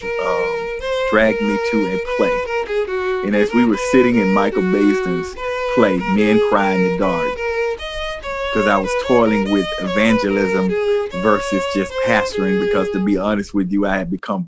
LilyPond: \new Staff \with { instrumentName = "violin" } { \time 4/4 \tempo 4 = 146 ais'2 c''4 ais'4~ | ais'4 b'4 ais'8 gis'8 fis'4 | gis'8 ais'8 b'4 ais'4 fis'4~ | fis'4 b'4. ais'8 gis'4 |
ais'4 b'4 ais'4 dis''4 | cis''4. b'8 cis''8 ais'8 dis''4 | cis''8 b'8 ais'4 gis'4 cis''4~ | cis''4 c''4 gis'2 | }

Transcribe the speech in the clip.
um, dragged me to a play, and as we were sitting in Michael Baisden's play, Men Cry in the Dark, because I was toiling with evangelism versus just pastoring because to be honest with you i had become